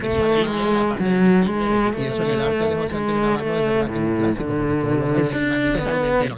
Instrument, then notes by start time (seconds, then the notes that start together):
cello
0.01 A3
0.47 G#3
0.99 F#3
1.46 G#3
1.93 A3
2.90 G#3
3.39 A3
3.88 A2
4.38 D3
5.32 D4
5.78 B3